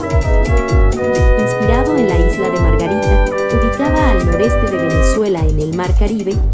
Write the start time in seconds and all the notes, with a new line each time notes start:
0.00 C#4 E4 A#4 E5
0.23 B3 D#4 G#4
0.47 A#3 C#4 F#4
0.96 B3 D#5
1.40 B2 G#4
1.88 E3 E5
2.36 A3 C4 A4
2.82 G3 D4 B4 G5
3.31 G4 D5
3.77 C4 C5 D#5
4.26 B3 D5
4.71 C4 C5 D#5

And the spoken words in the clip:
Inspirado en la isla de Margarita, ubicada al noreste de Venezuela en el Mar Caribe,